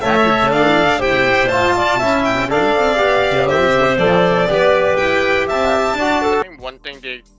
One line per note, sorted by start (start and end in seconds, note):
0.00 0.52 A3
0.00 0.98 A4
0.00 0.50 C#5
0.00 0.50 E5
0.50 1.02 D4
0.50 0.99 D5
0.50 1.01 F5
0.98 1.52 E4
0.98 1.48 G4
0.98 1.74 C5
0.98 1.48 G5
1.48 2.00 F4
1.48 2.01 F4
1.48 2.22 A5
1.76 1.98 D5
1.98 2.50 C#4
1.98 2.49 E4
1.98 2.48 E5
2.24 2.49 G5
2.49 2.75 D4
2.49 2.96 A4
2.49 3.48 D5
2.49 3.47 F5
2.75 2.97 C4
2.96 3.47 B3
2.96 3.95 G4
3.47 4.47 C5
3.47 3.97 E5
3.54 3.97 C4
3.97 4.46 F3
3.97 4.48 A4
3.97 4.96 D5
4.46 4.96 B3
4.46 5.97 G4
4.46 5.46 B4
4.96 5.49 E4
4.96 5.46 G5
5.46 5.93 C4
5.46 5.96 E5
5.46 6.42 A5
5.93 6.42 D4
5.93 6.22 D5
5.99 6.42 F#4
6.22 6.42 A4